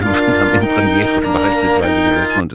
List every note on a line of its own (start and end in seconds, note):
0.00 0.63 D4
0.00 0.62 F4
0.00 2.40 A#4
0.00 0.60 F5
0.60 1.22 D#4
0.60 1.21 G5
1.22 1.83 A#3
1.22 1.82 D4
1.22 1.81 A#5
1.81 2.14 D#4
1.81 2.40 D#4
1.81 2.27 G5
2.14 2.40 F4
2.29 2.40 G#5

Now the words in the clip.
gemeinsam in Premieren beispielsweise gesessen und